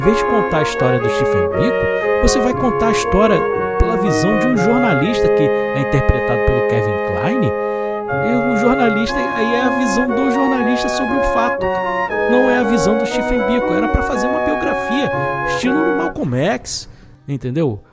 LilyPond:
<<
  \new Staff \with { instrumentName = "trumpet" } { \time 4/4 \tempo 4 = 119 cis''2. dis''4~ | dis''4 cis''2. | dis''4 f''4 dis''2~ | dis''1 |
f''2 gis''2 | fis''8 ais''8 gis''2 ais''4 | gis''4 fis''2. | gis''2. fis''4 | }
  \new Staff \with { instrumentName = "horn" } { \time 4/4 gis'4 ais'8 c''8 cis''2 | c''4 gis'4 ais'2~ | ais'8 c''8 cis''4 c''2~ | c''1 |
cis''1~ | cis''4 dis''4 cis''2 | b'4 cis''4 b'4. ais'8 | dis''4 cis''4. b'8 ais'4 | }
  \new Staff \with { instrumentName = "trombone" } { \time 4/4 f'4. fis'8 gis'4 ais'4 | gis'8 fis'8 f'2 fis'4~ | fis'4 gis'2.~ | gis'1~ |
gis'2 f'2 | fis'2 f'4 fis'8 f'8 | dis'4 cis'4 dis'8 e'8 fis'4~ | fis'2 f'4 cis'4 | }
  \new Staff \with { instrumentName = "tuba" } { \time 4/4 cis'8 c'8 ais4 gis4 fis4 | gis4 cis4 ais8 gis8 fis8 f8 | dis4 cis4 gis2~ | gis1 |
cis2 cis'4 c'4 | ais4 b4 cis'4 fis4 | gis4 ais4 b8 cis'8 dis'8 cis'8 | b4 cis'4 cis4 fis4 | }
>>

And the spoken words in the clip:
vez de contar a história do Stephen Biko, você vai contar a história pela visão de um jornalista que é interpretado pelo Kevin Klein. E o jornalista, aí é a visão do jornalista sobre o fato, cara. Não é a visão do Stephen Biko. Era para fazer uma biografia, estilo no Malcolm X, entendeu?